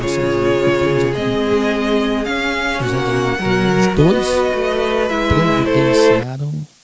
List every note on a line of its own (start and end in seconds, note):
0.00 1.13 C#3
0.00 1.15 F4
0.00 2.79 G#4
0.00 1.13 C#5
1.14 2.27 G#3
1.14 2.24 C4
1.14 2.24 D#5
2.24 3.37 C#4
2.24 2.84 C#4
2.24 2.81 F5
2.79 3.38 A#3
2.79 3.36 F#4
2.79 3.96 F#5
3.38 3.95 F#3
3.38 5.09 F#4
3.38 3.97 A#4
3.95 4.52 B3
3.95 5.65 B4
3.95 5.09 D#5
4.53 5.10 A3
5.09 5.65 G#3
5.09 6.22 E4
5.09 5.65 E5
5.65 6.22 A3
5.65 6.21 A4
5.65 6.21 C5